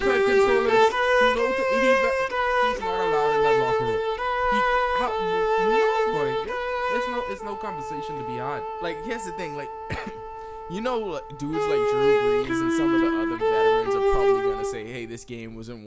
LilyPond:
\new Staff \with { instrumentName = "violin" } { \time 4/4 \tempo 4 = 130 g'4. a'8 b'4 c''4~ | c''4 b'4 a'2~ | a'4 b'2 a'4~ | a'2 b'2 |
a'1~ | a'1~ | a'4 gis'2 e'4~ | e'4 a'4 g'2 | }